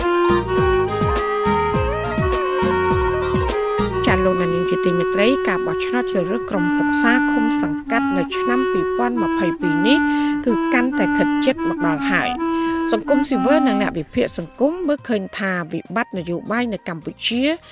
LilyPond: \new Staff \with { instrumentName = "clarinet" } { \time 4/4 \tempo 4 = 138 f'4 fis'4 gis'2~ | gis'4 fis'2. | gis'4 fis'2.~ | fis'2. d'4~ |
d'2 cis'4 fis'4~ | fis'4 e'4 d'2 | e'4 d'4. e'8 d'8 cis'8 | b8 e'4. d'8 c'4. | }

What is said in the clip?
លោកនាងជាទីមេត្រីការបោះឆ្នោតជ្រើសរើសក្រុមប្រឹក្សាឃុំសង្កាត់នៅឆ្នាំ 2022នេះ គឺកាន់តែខិតជិតមកដល់ហើយសង្គមស៊ីវិលនិងអ្នកវិភាគសង្គមមើលឃើញថាវិបត្តិនយោបាយនៅកម្ពុជា